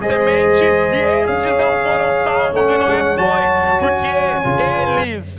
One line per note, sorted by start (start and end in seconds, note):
0.00 1.27 G#3
0.00 2.53 G#4
0.00 1.26 C5
0.00 1.26 D#5
1.26 2.52 C#4
1.26 4.73 C#5
1.26 2.52 F5
2.52 2.84 A3
2.52 3.17 C#4
2.52 3.17 F#5
2.87 3.17 G#3
3.17 3.80 F#3
3.17 4.43 F#4
3.17 3.80 A5
3.80 4.43 C#4
3.80 5.04 G#5
4.43 5.04 C#3
4.43 5.04 F4
4.74 5.04 B4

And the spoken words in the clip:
semente, e estes não foram salvos e Noé foi? Porque eles